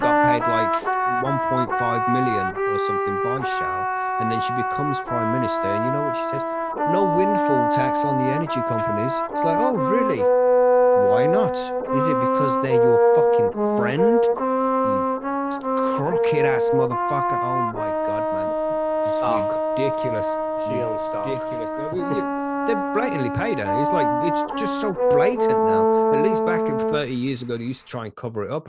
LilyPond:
\new Staff \with { instrumentName = "trombone" } { \time 4/4 \tempo 4 = 71 d'8 e'8 fis'8 e'8 fis'4 g'4 | fis'2 e'2 | d'2 e'4 d'8 c'8 | b2 c'4 ais4 |
gis8 ais8 c'4 cis'8 c'8 ais4 | f'4 dis'2.~ | dis'2 cis'2 | d'4 cis'8 b8 a2 | }